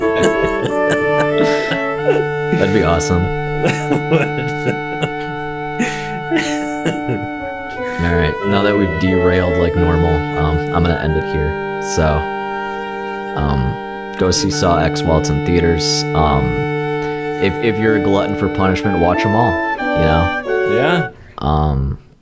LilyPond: <<
  \new Staff \with { instrumentName = "trumpet" } { \time 4/4 \tempo 4 = 91 cis''4 d''4 e''4 fis''4~ | fis''1~ | fis''1~ | fis''8. e''2 fis''4~ fis''16~ |
fis''8. g''2.~ g''16~ | g''2 fis''2~ | fis''1~ | fis''8 g''8 a''4 g''4 fis''4 | }
  \new Staff \with { instrumentName = "violin" } { \time 4/4 a'1~ | a'1~ | a'2.~ a'8. b'16~ | b'4.~ b'16 a'2~ a'16~ |
a'8. ais'2.~ ais'16~ | ais'2 a'2~ | a'1~ | a'2 d''4 cis''4 | }
  \new Staff \with { instrumentName = "horn" } { \time 4/4 e'4 d'4. cis'8 d'4~ | d'1~ | d'1~ | d'4.~ d'16 cis'4 d'4~ d'16~ |
d'1~ | d'1~ | d'1~ | d'4 e'4 d'4 fis'4 | }
  \new Staff \with { instrumentName = "tuba" } { \time 4/4 a8 g8 fis8 d8 a4 d4~ | d1~ | d4.~ d16 d'4. cis'8 b16~ | b16 a8 g4 a4 d4~ d16~ |
d8. g2.~ g16~ | g4.~ g16 d2~ d16~ | d2. d'4~ | d'4 cis'4 b4 a4 | }
>>